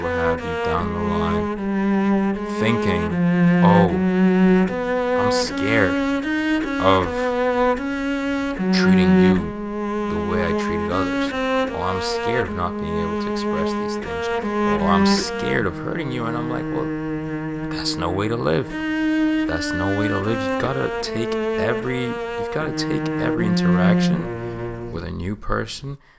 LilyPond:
\new Staff \with { instrumentName = "cello" } { \time 4/4 \tempo 4 = 77 b8 ais8 gis4 g4 gis4 | f4 fis4 b4 cis'4 | dis'8 cis'8 b4 cis'4 fis4 | gis2 cis'8 c'8 ais4 |
gis2 ais8 gis8 g8 ais8 | dis1 | dis'4 d'4 c'8 ais8 a4 | ais4 dis4 f4 ais,4 | }